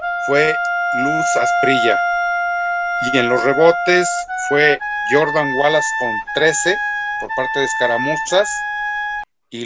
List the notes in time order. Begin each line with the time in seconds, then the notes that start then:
0.00 F5
4.26 F#5
4.79 G#5
5.24 A5
6.26 G#5
7.28 A5
8.28 G#5